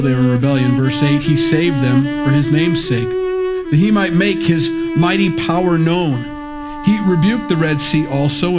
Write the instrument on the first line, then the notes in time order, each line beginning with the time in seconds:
viola
0.00 B3
0.42 C#4
0.83 D4
1.24 E4
1.64 C#4
2.02 D4
2.42 E4
2.83 F#4
3.64 E4
6.11 D4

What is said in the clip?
they were in rebellion, verse 8, He saved them for His name's sake, that He might make His mighty power known. He rebuked the Red Sea also,